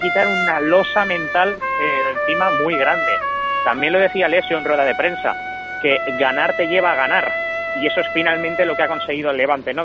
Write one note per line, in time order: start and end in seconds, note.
0.00 0.52 F5
0.52 1.59 D5
1.60 2.14 C5
2.14 2.68 D5
2.71 3.20 E5
3.20 3.74 C#5
3.76 5.89 F#5
5.89 9.10 E5